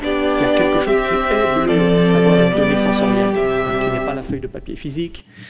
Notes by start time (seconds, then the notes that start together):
0.00 B3 D4 G4 D5
0.86 C4 E5
1.67 F3 A4 D5
2.52 G3 B3 G4
3.34 C3 G3 E5